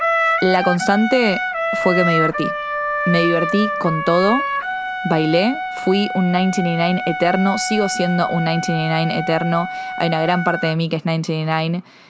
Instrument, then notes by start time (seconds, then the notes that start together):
trumpet
0.00 E5
0.38 F#5
0.58 G5
0.79 F#5
1.53 E5
2.33 D5
3.84 C#5
4.61 F#5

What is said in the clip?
la constante fue que me divertí. Me divertí con todo, bailé, fui un 1999 eterno, sigo siendo un 1999 eterno. Hay una gran parte de mí que es 1999.